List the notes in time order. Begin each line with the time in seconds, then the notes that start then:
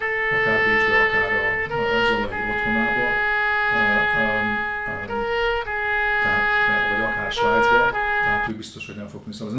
0.00 A4
1.69 A#4
2.30 G#4
5.08 A#4
5.65 G#4
7.36 A#4
7.92 G#4